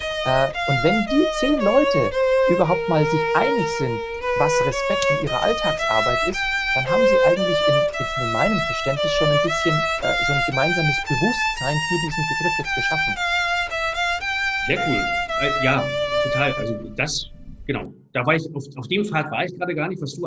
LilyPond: \new Staff \with { instrumentName = "violin" } { \time 4/4 \tempo 4 = 114 dis''4 f''4 dis''4 cis''4 | c''4 ais'2. | b'4 cis''4 dis''4 e''4 | g''4 c''4 d''4 e''4~ |
e''4 d''4 e''4 f''4 | g''4 a''4 ais''4 a''4 | g''4 f''4 e''8 f''8 g''4 | f''4 e''4 d''2 | }